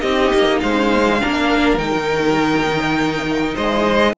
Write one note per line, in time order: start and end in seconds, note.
0.00 0.32 C4
0.00 1.20 D#4
0.00 0.60 G4
0.00 0.59 D#5
0.33 0.62 A#3
0.60 1.21 G#3
0.60 1.20 C5
0.60 1.77 F5
1.20 1.77 A#3
1.20 1.78 D4
1.20 3.54 A#4
1.77 3.53 D#3
1.77 4.13 D#4
1.77 3.54 G5
3.54 4.13 G#3
3.54 4.13 C5
3.54 4.13 D#5